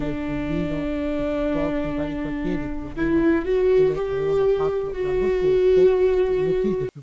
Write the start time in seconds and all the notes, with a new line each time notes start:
0.00 D4
2.96 E4
3.45 F#4
3.94 G4
4.93 F#4